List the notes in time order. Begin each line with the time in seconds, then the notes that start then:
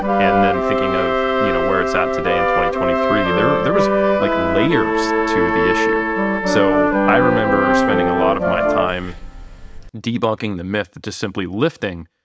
0.00 G3 G4 B4
0.06 F5
0.51 C4 C5 E5
2.23 B3 D5 F5
2.72 C4 C5 E5
3.22 F3 A4 D5
3.69 G3 G4
3.75 B4
4.19 G#3 E4 E5
4.69 A3 A4 C#5
6.15 G3
6.42 F#3 D4 D5
6.67 D3
6.91 G3 G4 B4
7.19 F3
7.41 E3 C4 C5
7.65 C3
7.86 F3 A4
8.14 E3
8.38 F3 A3 F4 D5
8.62 D3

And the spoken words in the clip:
and then thinking of you know where it's at today in 2023, there there was like layers to the issue. So I remember spending a lot of my time debunking the myth that just simply lifting